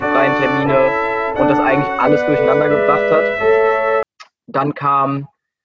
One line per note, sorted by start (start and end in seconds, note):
0.00 0.66 D4
0.00 0.64 F#4
0.00 2.00 A4
0.00 0.66 D5
0.66 1.34 C#4
0.66 1.34 E4
0.66 1.34 E5
1.35 1.68 D4
1.35 2.69 F#5
1.68 2.02 C#4
1.68 2.02 F#4
2.01 2.35 B3
2.01 3.38 B4
2.01 3.36 D5
2.35 2.69 A3
2.69 3.36 G#3
2.69 4.03 E5
3.37 4.03 A3
3.37 4.03 A4
3.37 4.03 C#5